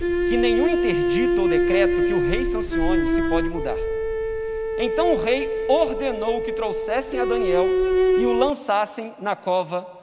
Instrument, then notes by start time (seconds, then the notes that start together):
viola
0.00 F4
2.69 E4
3.54 A4
7.12 F#4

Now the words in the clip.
que nenhum interdito ou decreto que o rei sancione se pode mudar. Então o rei ordenou que trouxessem a Daniel e o lançassem na cova